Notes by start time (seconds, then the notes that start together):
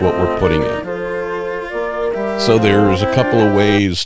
0.00 A3 C4 F4 D#5
0.40 A#3 D4 A#4 D5
0.64 D#4
0.82 F3 F4 A4 C5
1.69 A#3 A#4 D5
2.12 G3 G4 E5
2.55 F3 C4 A4 F5
2.96 C4 E4 C5 G5
3.17 D4 F4
3.38 E4 G4
3.60 B4